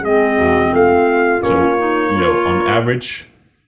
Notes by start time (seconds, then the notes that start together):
0.00 G#3 C4 G#4 D#5
0.37 F#4
0.70 A3 F4 F5
1.40 A#3 C#4 C#5
1.78 D#4
2.10 F4 A#4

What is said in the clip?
Um, so you know, on average,